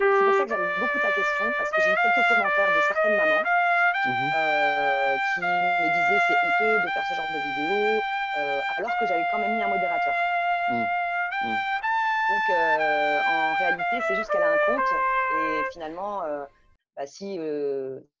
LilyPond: \new Staff \with { instrumentName = "trumpet" } { \time 4/4 \tempo 4 = 122 g'4 d''2~ d''8 dis''8 | f''4 d''4 dis''4 f''4 | g''2. f''4~ | f''2 g''2~ |
g''2 f''2~ | f''2. g''4 | a''2 g''2 | f''8 e''8 d''4 c''2 | }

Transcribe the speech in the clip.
C'est pour ça que j'aime beaucoup ta question parce que j'ai eu quelques commentaires de certaines mamans mm-hmm. qui me disaient c'est honteux de faire ce genre de vidéo alors que j'avais quand même mis un modérateur. Mm. Donc, euh, en réalité, c'est juste qu'elle a un compte. Et finalement, euh, bah, si, euh,